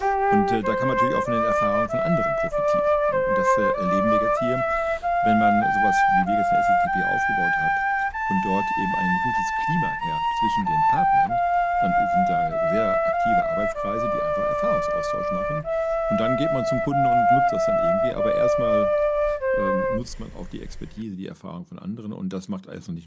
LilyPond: \new Staff \with { instrumentName = "flute" } { \time 4/4 \tempo 4 = 96 g'4 c''4 d''4 e''4 | d''4 c''4 d''4 e''4 | f''4 g''4 f''4 g''4~ | g''4 a''2. |
ais''4 a''8 g''8 f''2 | e''4 f''8 e''8 d''2~ | d''4 e''2 f''4 | e''4 d''2 c''4 | }